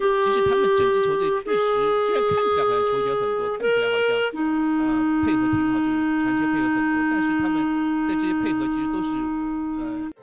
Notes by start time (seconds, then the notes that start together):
0.00 G4
1.45 G#4
3.59 A#4
4.32 D#4